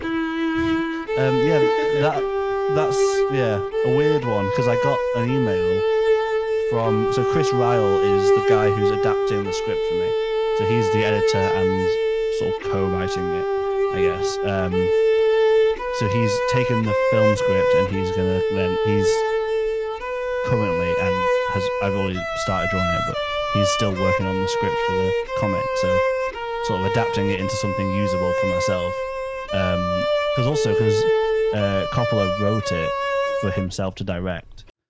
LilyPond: \new Staff \with { instrumentName = "violin" } { \time 4/4 \tempo 4 = 57 e'4 a'4 g'4. a'8 | b'4 a'4. g'4.~ | g'4 a'2. | g'2 a'4 b'4 |
c''8 b'8 a'2 b'4~ | b'4 e''4 d''8. c''16 ais'4 | c''4 ais'4 c''2 | d''4 a'4 d''4 cis''4 | }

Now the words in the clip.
um, yeah, that that's yeah a weird one because I got an email from so Chris Ryall is the guy who's adapting the script for me. So he's the editor and sort of co-writing it, I guess. Um, so he's taken the film script and he's gonna then he's currently and has I've already started drawing it, but he's still working on the script for the comic. So sort of adapting it into something usable for myself. Um, because also because uh, Coppola wrote it for himself to direct,